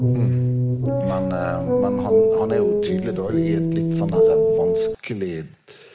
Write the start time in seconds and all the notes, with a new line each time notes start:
0.00 B2
0.84 C#4
1.66 B3
2.07 A3
2.48 G#3
2.86 F#3
3.29 E3
4.12 A3